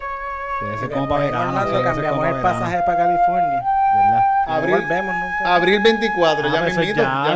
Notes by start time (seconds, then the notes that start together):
0.00 C#5
0.90 D#5
2.70 F5
3.60 G5
4.46 G#5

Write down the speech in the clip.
Debe ser como para verano. Orlando cambiamos como el verano. pasaje para California. ¿Verdad? No volvemos nunca. abril 24, Ah, ya pues eso mismito, ya,